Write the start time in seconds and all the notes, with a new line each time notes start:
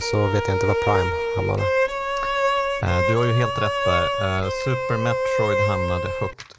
0.00 A#4
1.58 C5
1.88 C#5
2.87 C5
3.16 C#5
4.43 C5